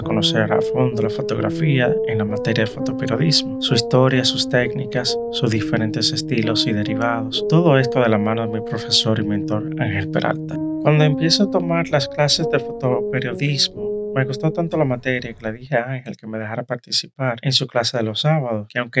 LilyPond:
\new Staff \with { instrumentName = "tuba" } { \time 4/4 \tempo 4 = 131 e4 a4 gis4 e4 | a4 b4 c'2 | ais4 c'4 gis4 ais4 | dis2 dis'4 c'4 |
gis4 ais2. | dis2. dis'4 | c'2 cis'4 ais4 | gis4 fis4 gis2 | }